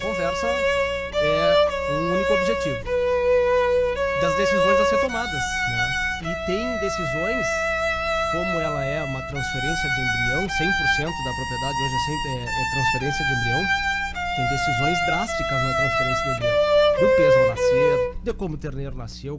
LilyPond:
\new Staff \with { instrumentName = "violin" } { \time 4/4 \tempo 4 = 106 cis''2 d''4 cis''4~ | cis''4 b'2 cis''4~ | cis''4 fis''2 e''4~ | e''1~ |
e''8 fis''2 g''4 ais''8~ | ais''2 a''4 g''4~ | g''4 f''2 e''4~ | e''4 d''4 c''4 b'4 | }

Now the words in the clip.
conversa é com um único objetivo das decisões a ser tomadas, né? E tem decisões como ela é uma transferência de embrião, 100% da propriedade hoje é, sempre, é, é transferência de embrião, tem decisões drásticas na transferência de embrião. Do peso ao nascer, de como o terneiro nasceu,